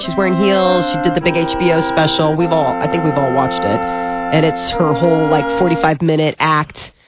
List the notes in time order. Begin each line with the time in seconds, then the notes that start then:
0.00 C4 C5 E5
0.61 D4 F5
1.18 C3 E4 A#4 G5
2.37 F3 C4 A4 F5
4.71 A#3 C#4 A#4